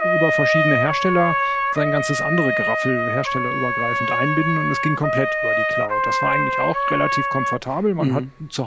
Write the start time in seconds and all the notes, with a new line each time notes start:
0.00 D#5
0.87 C#5
1.75 D#5
3.25 C#5
5.02 D#5
5.89 C5
6.73 C#5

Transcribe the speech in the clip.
über verschiedene Hersteller sein ganzes andere Geraffel herstellerübergreifend einbinden und es ging komplett über die Cloud. Das war eigentlich auch relativ komfortabel. Man mhm. hat zu